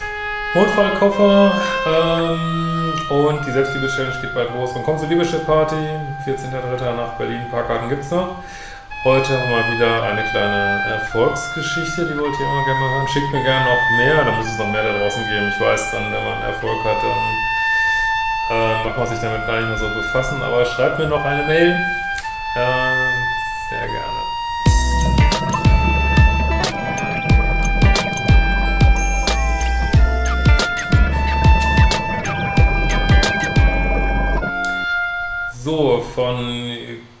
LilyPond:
\new Staff \with { instrumentName = "oboe" } { \time 4/4 \tempo 4 = 54 gis'4 c''4 dis''4 f''4 | g''1 | gis''4 g''4 f''4 ais''4 | a''4 g''2 a''4~ |
a''4 f''2 g''4 | a''4. ais''4. a''4 | g''2. f''4 | a''4 g''2 f''4 | }